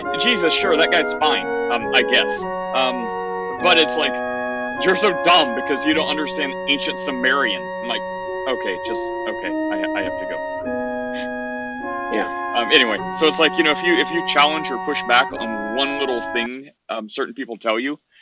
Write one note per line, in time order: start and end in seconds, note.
0.00 0.60 C#4
0.00 0.59 F4
0.00 1.20 G#4
0.00 1.19 F5
0.62 1.21 B3
0.62 1.22 D#4
1.19 1.80 A#3
1.19 2.36 C#4
1.19 1.79 A#4
1.19 1.78 F#5
1.79 2.37 G#3
1.79 2.39 B4
1.79 2.38 G#5
2.36 3.55 F#3
2.36 4.71 F#4
2.36 2.99 C#5
2.36 3.58 A#5
2.99 3.58 A#4
3.58 4.74 B3
3.58 4.75 D#5
3.58 5.93 G#5
4.74 5.92 C#4
4.74 5.92 F4
4.74 9.46 C#5
5.92 8.25 F#3
5.92 11.80 F#4
5.92 10.63 A#5
8.25 8.84 F#4
8.85 9.41 F4
9.41 10.00 D#4
9.41 11.77 D#5
10.02 10.61 C#4
10.64 11.79 B3
10.64 12.97 G#5
11.77 12.97 C#4
11.77 12.97 F4
11.77 16.46 C#5
12.97 15.30 F#3
12.97 15.32 F#4
12.97 15.32 A#5
15.30 16.46 C#4
15.30 16.46 E4
15.30 16.46 G#5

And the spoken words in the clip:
Jesus, sure, that guy's fine, um, I guess. Um, but it's like you're so dumb because you don't understand ancient Sumerian. I'm like, okay, just okay, I I have to go. Yeah. Um. Anyway, so it's like you know, if you if you challenge or push back on one little thing, um, certain people tell you,